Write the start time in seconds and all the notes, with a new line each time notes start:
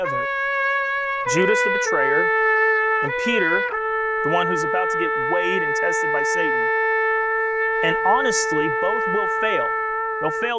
0.04 C#5
1.25 B4
1.86 A4
3.08 B4
3.72 A4